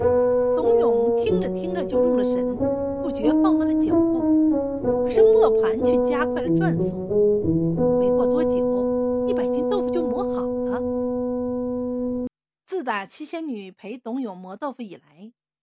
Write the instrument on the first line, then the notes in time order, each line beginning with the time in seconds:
tuba
0.00 B3
0.62 A#3
1.29 F#3
1.91 B3
2.59 C#4
3.22 D#4
3.90 E4
4.19 D#4
4.50 C#4
4.84 B3
5.13 A3
5.80 B3
6.45 E3
6.77 F#3
7.09 G#3
7.43 E3
7.77 B3